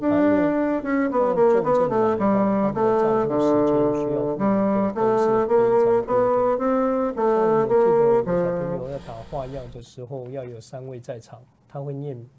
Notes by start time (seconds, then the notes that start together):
0.00 D4
0.82 C#4
1.11 B3
1.35 A#3
1.63 B3
1.89 A3
2.18 G3
2.73 A3
3.27 D3
4.38 G3
4.94 A3
5.47 A#3
6.06 B3
6.58 C4
7.16 A3
7.68 A#3
8.25 F3